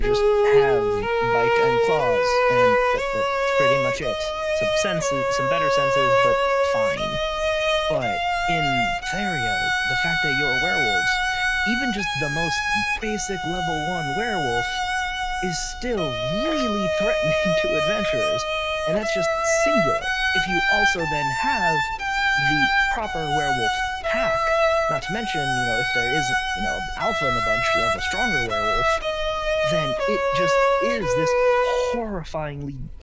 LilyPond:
\new Staff \with { instrumentName = "violin" } { \time 4/4 \tempo 4 = 60 gis'4 ais'4 b'4 cis''4 | dis''4 cis''2 dis''4 | f''4 fis''2. | gis''4 fis''2. |
dis''2. e''4 | fis''8 g''8 a''4 g''4 fis''4 | e''4 fis''2 e''4 | fis''8 e''8 dis''4 cis''4 b'4 | }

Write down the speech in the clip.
just have bite and claws and that that's pretty much it some senses some better senses but fine but in Theria, the fact that you're werewolves, even just the most basic level one werewolf, is still really threatening to adventurers. And that's just singular if you also then have the proper werewolf pack, not to mention, you know, if there isn't, you know, an alpha in the bunch of a stronger werewolf, then it just is this horrifyingly